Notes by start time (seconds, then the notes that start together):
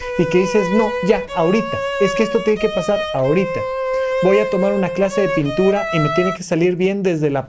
0.00 B4
1.28 C#5
2.56 D#5
3.23 C5
5.09 C#5
5.45 D#5
5.75 E5